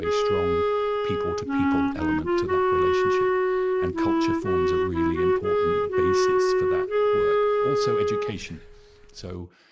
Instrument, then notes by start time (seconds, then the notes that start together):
clarinet
0.00 G#4
1.45 C#4
1.95 D#4
2.23 F4
2.45 F#4
3.92 E4
4.41 F#4
4.91 E4
5.13 F#4
5.40 G#4
5.89 F#4
6.87 G#4